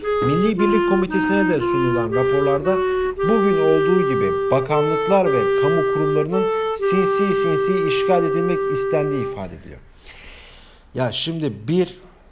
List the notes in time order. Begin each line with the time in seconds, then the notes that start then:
0.00 G#4
0.56 F4
1.06 D#4
1.57 F4
2.08 G4
2.61 F#4
3.16 G4
4.67 A4
5.22 G4
6.29 A4
6.79 G4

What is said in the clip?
Milli Birlik Komitesi'ne de sunulan raporlarda bugün olduğu gibi bakanlıklar ve kamu kurumlarının sinsi sinsi işgal edilmek istendiği ifade ediliyor. Ya şimdi bir